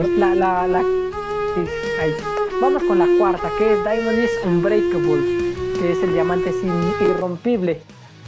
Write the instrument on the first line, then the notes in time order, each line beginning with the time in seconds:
viola
0.00 F4
0.56 F#4
1.12 G#4
1.66 A#4
2.21 G#4
2.50 F#4
2.79 F4
3.37 G#4
3.89 A#4
4.46 F4
5.54 F#4
6.67 G#4